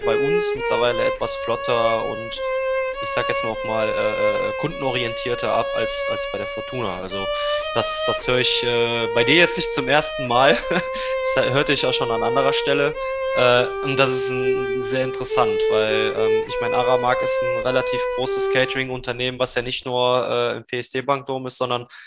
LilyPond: \new Staff \with { instrumentName = "violin" } { \time 4/4 \tempo 4 = 102 gis'4 ais'8 c''8 cis''2 | c''4 cis''4 c''2 | cis''1 | d''4 dis''4 ais'2~ |
ais'4 dis''8 d''8 c''2 | ais'2 c''4 g'4~ | g'2 a'4 g'8 a'8 | b'4 c''4 b'4 g'4 | }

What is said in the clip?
bei uns mittlerweile etwas flotter und ich sage jetzt mal auch mal, äh, äh, kundenorientierter ab als, als bei der Fortuna. Also das, das höre ich äh, bei dir jetzt nicht zum ersten Mal. das hörte ich auch schon an anderer Stelle. Äh, und das ist ein, sehr interessant, weil ähm, ich meine, Aramark ist ein relativ großes Catering-Unternehmen, was ja nicht nur äh, im PSD-Bankdom ist, sondern